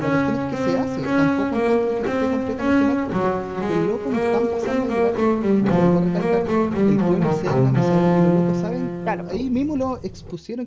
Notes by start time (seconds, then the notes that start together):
0.00 C#4
0.51 C4
1.05 C#4
1.53 A#3
2.06 C4
2.58 C#4
3.12 F#3
3.61 G#3
4.12 A#3
4.66 C4
4.89 A#3
5.17 A3
5.41 G3
5.69 F3
6.20 A#3
6.47 A3
6.74 G3
7.00 F3
7.22 D#3
7.49 C3
7.75 F3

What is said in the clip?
la cuestión es que se hace y tampoco encuentro que esté completamente mal porque los locos nos están pasando a llevar, lo vuelvo a recalcar, el pueblo Selnam y, sabemos, y los locos saben, Claro, ahí mismo lo expusieron